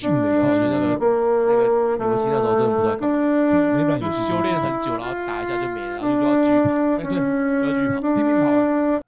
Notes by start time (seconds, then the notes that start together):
0.01 D4
1.00 A#3
1.98 A3
2.99 D4
4.00 E4
5.00 F4
6.00 D4
7.02 C#4
8.01 D4